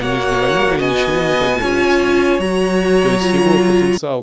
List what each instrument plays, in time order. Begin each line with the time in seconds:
0.00 cello A#3, viola F#4, violin C#5 F#5
0.78 cello B3, violin D#5 G#5
1.60 cello C#4, viola F4, violin C#5
2.39 cello F#3, viola F#4, violin A#5
3.21 viola F4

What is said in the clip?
нижнего мира и ничего не поделает с ним. То есть его потенциал